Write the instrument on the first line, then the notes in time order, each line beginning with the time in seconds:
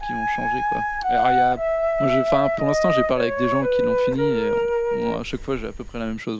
flute
0.00 G#5
1.02 F#5
1.56 E5
2.58 D#5
3.15 C#5
3.62 B4
4.16 A#4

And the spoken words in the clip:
qui vont changer quoi. Alors, il y a Moi, enfin, pour l'instant, j'ai parlé avec des gens qui l'ont fini et on- à chaque fois, j'ai à peu près la même chose.